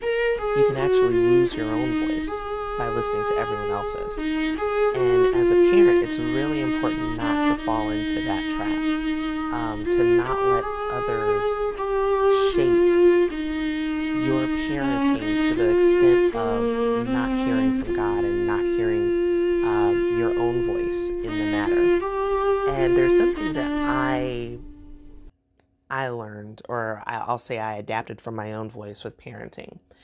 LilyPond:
\new Staff \with { instrumentName = "viola" } { \time 4/4 \tempo 4 = 79 ais'8 gis'8 fis'8 f'8 dis'4 gis'4~ | gis'4. dis'8 gis'8 fis'8 f'4 | dis'4. d'8 dis'2~ | dis'4 f'8 g'8 gis'4. g'8~ |
g'8 f'4 dis'2 cis'8 | dis'8 f'4 ais4 c'4 f'8~ | f'1 | dis'8 f'8 g'4 f'8. dis'16 d'4 | }